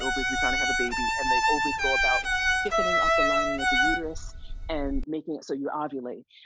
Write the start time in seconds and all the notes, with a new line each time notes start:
0.00 F#5
0.91 A5
1.78 G5
2.23 F#5
2.71 E5
3.58 F#5